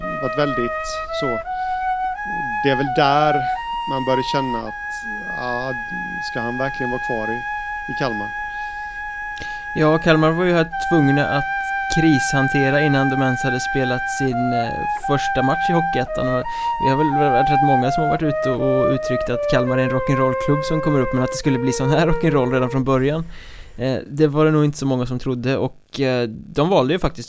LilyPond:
\new Staff \with { instrumentName = "flute" } { \time 4/4 \tempo 4 = 84 dis''4. e''8 fis''4 gis''4 | fis''4 ais''4. gis''4.~ | gis''1~ | gis''2. g''4~ |
g''1 | f''8 gis''8 g''4. dis''8 ais''4 | g''4 f''8 dis''8 d''8 dis''8 d''8 c''8~ | c''2 ais'2 | }